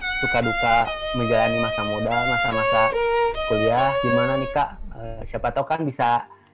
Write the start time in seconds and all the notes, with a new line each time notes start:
0.00 F#5
0.43 F5
0.85 D#5
2.10 F5
2.51 C#5
2.92 A#4
3.34 D#5
3.76 C#5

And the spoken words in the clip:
suka duka menjalani masa muda, masa-masa kuliah, gimana nih kak? Eh, siapa tahu kan bisa